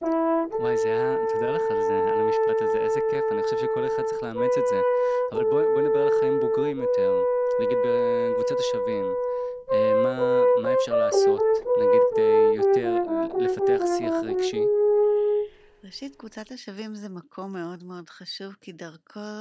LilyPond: \new Staff \with { instrumentName = "horn" } { \time 4/4 \tempo 4 = 124 e'4 a'2.~ | a'1~ | a'4 b'2 a'4~ | a'2 b'2~ |
b'1 | c''4 b'4 c''8 d''8 g'8 a'8 | b'4 a'4 g'8 f'8 e'8 fis'8 | g'8 f'8 e'8 fis'8 gis'2 | }